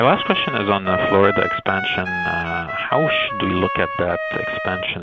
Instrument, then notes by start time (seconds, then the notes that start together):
trumpet
0.01 C#5
0.85 D#5
1.21 E5
1.65 F#5
2.04 G#5
2.45 F#5
2.67 E5
2.89 D#5
3.27 C#5
4.07 D#5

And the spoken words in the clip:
last question is on the Florida expansion. Uh, how should we look at that expansion